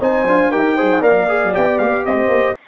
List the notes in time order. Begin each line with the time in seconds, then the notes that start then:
0.00 C4 D#4 C5 G#5
0.26 D4 F4
0.51 D#4 G4 A#4 G5
0.76 G#4 C5
1.01 A#3 A#4 D5 F5
1.28 G#4
1.53 B3 G4 G5
1.78 F5
2.05 C4 C5 D#5
2.27 A#3